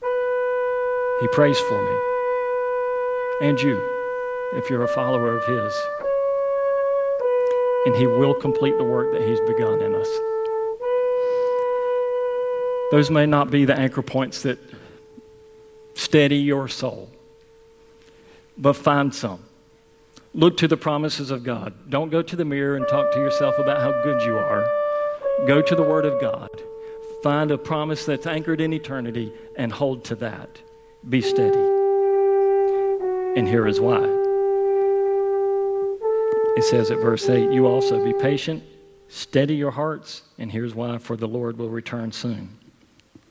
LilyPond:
\new Staff \with { instrumentName = "horn" } { \time 4/4 \tempo 4 = 50 b'1 | d''4 cis''4 b'4 a'4~ | a'4 b'2 a'4~ | a'1~ |
a'2. d''4~ | d''4 cis''4 a'2~ | a'2 g'4. fis'8 | g'2 a'4 g'4 | }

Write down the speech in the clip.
He prays for me and you if you're a follower of His. And He will complete the work that He's begun in us. Those may not be the anchor points that steady your soul, but find some. Look to the promises of God. Don't go to the mirror and talk to yourself about how good you are. Go to the Word of God. Find a promise that's anchored in eternity and hold to that. Be steady. And here is why. It says at verse 8, You also be patient, steady your hearts, and here's why, for the Lord will return soon.